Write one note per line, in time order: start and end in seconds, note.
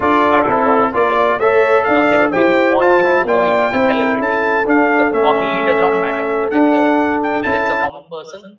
0.00 0.46 D4
0.00 0.46 F4
0.00 0.93 A4
0.00 0.47 D5
0.47 0.94 C4
0.47 0.93 E4
0.47 0.94 A4
0.93 1.39 A#3
0.93 1.39 F4
0.93 1.16 A#4
0.93 1.39 D5
1.16 1.39 D5
1.39 1.85 A3
1.39 2.33 A4
1.39 1.86 C#5
1.39 1.84 E5
1.84 2.34 D4
1.84 2.31 D5
1.84 2.30 F5
2.31 2.78 E4
2.31 2.79 G4
2.31 3.24 C5
2.31 2.78 G5
2.78 3.24 F4
2.78 3.02 F4
2.78 3.27 A5
3.03 3.26 E4
3.24 3.70 A#3
3.24 3.71 F4
3.24 3.73 D5
3.24 4.20 G5
3.71 4.19 C4
3.71 4.64 E4
3.71 3.94 C5
3.94 4.17 A#4
4.17 4.65 C#4
4.17 7.90 A4
4.17 4.67 A5
4.66 5.11 D4
4.66 5.12 D4
4.66 5.12 F5
5.11 6.51 A3
5.11 6.51 C#4
5.11 6.50 E5
6.50 7.44 D4
6.50 7.20 F#5
7.22 7.42 G5
7.42 7.90 C#4
7.42 7.90 E4
7.42 7.89 A5